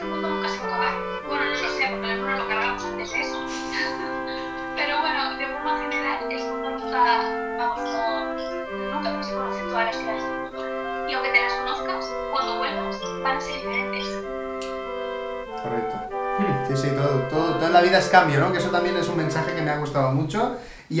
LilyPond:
<<
  \new Staff \with { instrumentName = "flute" } { \time 4/4 \tempo 4 = 97 d''1~ | d''4 c''2.~ | c''4 d''4 e''4 f''4~ | f''4 e''4 d''2 |
c''4 e''8 f''8 g''4 e''4 | f''8 e''8 d''2 e''4~ | e''4 fis''4 g''4 e''4 | f''8 e''8 d''2 e''4 | }
  \new Staff \with { instrumentName = "oboe" } { \time 4/4 b'4 a'8 b'8 c''4 b'4~ | b'4 g'2.~ | g'2. a'4~ | a'8 g'4 c''4. b'4 |
g'4 c''4 d''4 c''4~ | c''2 b'4 c''4~ | c''2 d''4 c''4~ | c''2 b'4 c''4 | }
  \new Staff \with { instrumentName = "clarinet" } { \time 4/4 g'4 a'4 g'8 fis'8 g'4~ | g'8 f'8 e'2.~ | e'4 d'4 c'2~ | c'8 d'8 e'8. f'16 g'8 d'8 g'8 f'8 |
e'4 g'2. | f'8 g'8 a'4 g'2~ | g'4 a'4 g'2 | f'8 g'8 a'4 g'2 | }
  \new Staff \with { instrumentName = "bassoon" } { \time 4/4 g4 fis4 d4 g4 | g,4 c2. | c'4 b4 ais4 a4~ | a8 b8 c'4 g2 |
c4 c'4 b4 c'8 b8 | a8 g8 f4 g4 c'4 | b4 a4 b4 c'8 b8 | a8 g8 f4 g4 c4 | }
>>